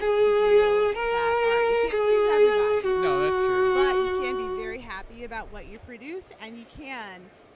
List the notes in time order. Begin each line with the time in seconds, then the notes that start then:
0.00 G#4
0.94 A#4
1.90 G#4
2.83 F#4